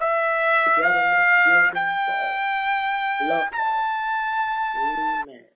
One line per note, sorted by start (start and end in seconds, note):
0.00 0.82 E5
0.82 1.70 F5
1.74 3.51 G5
3.51 5.25 A5